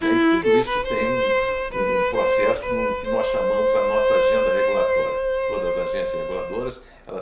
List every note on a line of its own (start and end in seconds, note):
0.01 0.43 E4
0.43 0.65 A4
0.65 0.84 B4
0.84 1.71 C5
1.71 2.13 B4
2.13 2.56 C5
2.61 3.04 B4
3.04 6.70 C5